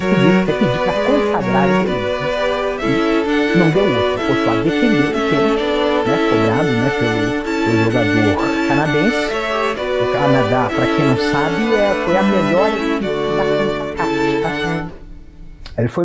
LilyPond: <<
  \new Staff \with { instrumentName = "violin" } { \time 4/4 \tempo 4 = 129 cis''4 d''2 cis''4 | d''2 e''4 fis''4 | d''4 e''4 fis''4 e''4 | d''4 e''4 fis''2 |
a''4 fis''4 a''4 fis''4 | e''4 d''2 e''4 | fis''2 e''2 | d''2 a''4 fis''4 | }
  \new Staff \with { instrumentName = "violin" } { \time 4/4 ais'4 b'2 ais'4 | b'2 a'2 | b'4 a'2.~ | a'1~ |
a'2.~ a'8 d''8 | cis''4 b'2 a'4~ | a'4 b'2 a'8 e'8 | fis'2 a'2 | }
  \new Staff \with { instrumentName = "viola" } { \time 4/4 fis'2 gis'4 fis'4~ | fis'4 g'4 e'4 d'8 e'8 | fis'4 e'4 d'4 cis'4 | d'4 e'4 d'2 |
e'4 d'4 e'4 d'8 a'8~ | a'8 g'8 fis'4 g'4 e'4 | d'2. cis'4 | a2 e'4 d'4 | }
  \new Staff \with { instrumentName = "cello" } { \time 4/4 fis4 b4 gis4 fis4 | b2 cis'4 d'4 | b4 cis'4 d'4 a4 | b4 cis'4 d'2 |
cis'4 d'4 cis'4 d'4 | a4 b2 cis'4 | d'8 cis'8 b8 a8 g4 a4 | d2 cis4 d8 e8 | }
>>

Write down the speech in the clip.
pedir, é pedir para consagrar o goleiro, né? E não deu outra. O Courtois defendeu o pênalti, né, cobrado, né, pelo, pelo jogador canadense. O Canadá, para quem não sabe, é, foi a melhor equipe da CONCACAF, tá? Ele foi